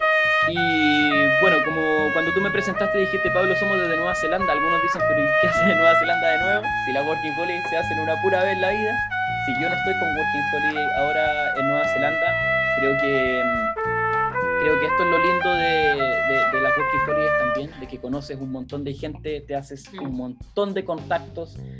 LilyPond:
\new Staff \with { instrumentName = "trumpet" } { \time 4/4 \tempo 4 = 109 dis''4 fis''4 dis''4 cis''4~ | cis''4 dis''2. | cis''4 dis''4 e''4 fis''4 | gis''1~ |
gis''8 fis''2 gis''4 fis''8~ | fis''4 e''2.~ | e''4 a'4 b'4 c''4 | g''4 e''4 d''8 c''8 d''4 | }